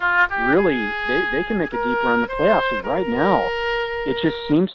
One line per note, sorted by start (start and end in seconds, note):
0.00 0.26 F4
0.30 0.56 G4
0.56 1.70 G#4
1.72 2.28 A#4
2.28 2.83 C5
2.83 4.54 A#4